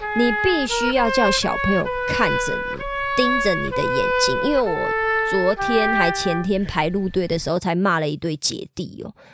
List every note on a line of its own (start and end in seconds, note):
0.00 0.69 G#4
0.69 0.92 A#4
0.94 1.41 C5
1.41 1.84 C#5
1.84 2.77 B4
2.79 3.70 C#5
3.70 4.63 B4
4.64 5.57 A4
5.57 6.49 G4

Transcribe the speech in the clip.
你必须要叫小朋友看着你，盯着你的眼睛。因为我昨天还前天排路队的时候，才骂了一对姐弟哦。